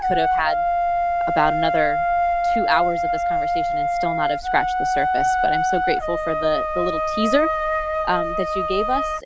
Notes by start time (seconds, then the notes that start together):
0.00 F#5
0.43 F5
4.41 F#5
6.00 D#5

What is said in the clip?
could have had about another two hours of this conversation and still not have scratched the surface. But I'm so grateful for the the little teaser um, that you gave us